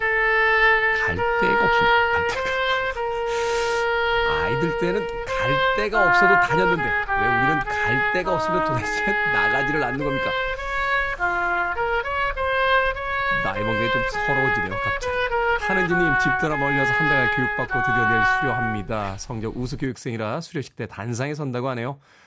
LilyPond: \new Staff \with { instrumentName = "oboe" } { \time 4/4 \tempo 4 = 102 a'2 ais'2 | c''4 ais'2.~ | ais'4 c''4 f'4 ais'8 gis'8 | g'4 gis'4 dis'4 gis'4~ |
gis'4 c''4 cis''4 f'4 | ais'8 cis''8 c''4 cis''4 c''4 | gis'4 cis''8 b'8 ais'8 gis'8 fis'4 | gis'2 fis'2 | }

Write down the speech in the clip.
갈 데가 없습니다. 갈 데가. 아이들 때는 갈 데가 없어도 다녔는데 왜 우리는 갈 데가 없으면 도대체 나가지를 않는 겁니까? 나이 먹는 게좀 서러워지네요, 갑자기. 하는지님, 집도나 멀리와서 한 달간 교육받고 드디어 내일 수료합니다. 성적 우수 교육생이라 수료식 때 단상에 선다고 하네요.